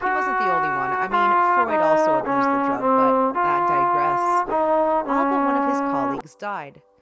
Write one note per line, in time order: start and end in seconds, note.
0.01 1.11 F#4
1.11 1.67 F4
1.67 2.24 D#4
2.25 2.79 C#4
2.79 3.34 C4
3.34 4.46 F4
4.50 5.05 D#4
5.05 6.17 C#4